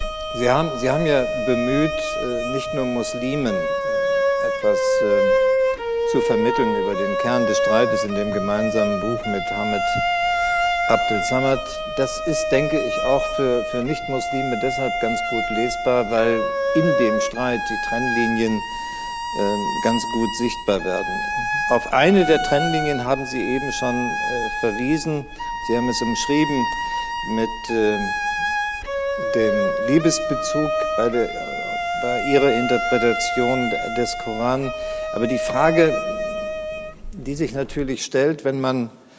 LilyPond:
\new Staff \with { instrumentName = "violin" } { \time 4/4 \tempo 4 = 52 dis''2. cis''4 | c''4 ais'4 cis''4 dis''4 | f''2 dis''2 | f''2 cis''4 gis''4 |
ais''2 gis''4 fis''4 | gis''2 ais''2 | gis''4 cis''4 dis''4 f''4~ | f''2 dis''2 | }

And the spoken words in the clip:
Sie, haben, Sie haben ja bemüht, äh, nicht nur Muslimen äh, etwas ähm, zu vermitteln über den Kern des Streites in dem gemeinsamen Buch mit Hamid Abdel Samad. Das ist, denke ich, auch für, für Nichtmuslime deshalb ganz gut lesbar, weil in dem Streit die Trennlinien äh, ganz gut sichtbar werden. Auf eine der Trennlinien haben Sie eben schon äh, verwiesen. Sie haben es umschrieben mit äh, dem Liebesbezug bei, der, bei Ihrer Interpretation des Koran. Aber die Frage, die sich natürlich stellt, wenn man